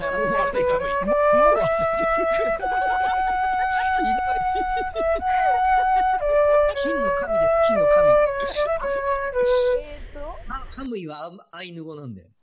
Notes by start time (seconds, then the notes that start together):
0.00 C#5
0.53 B4
0.79 C#5
1.06 D5
1.55 E5
2.59 F#5
4.92 E5
5.19 F#5
6.20 D5
6.74 C#5
7.26 E5
7.75 D5
8.25 C#5
8.55 D5
8.66 E5
8.81 C#5
9.32 B4